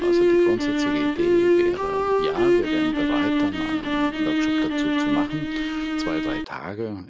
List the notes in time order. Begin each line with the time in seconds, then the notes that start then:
0.00 F4
0.57 D4
1.16 F4
1.76 G4
2.35 F4
2.63 D#4
2.93 D4
3.52 D#4
3.84 D4
4.12 D#4
4.70 D4
5.29 D#4